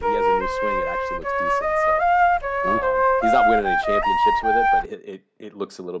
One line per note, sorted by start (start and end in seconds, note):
0.01 0.40 A#4
0.40 1.21 C5
1.23 1.60 C#5
1.60 1.99 D#5
1.99 2.39 F5
2.41 2.82 C#5
2.82 3.21 C5
3.21 3.61 F5
3.63 3.83 G5
3.83 4.02 D#5
4.02 4.42 A#5
4.42 4.82 G5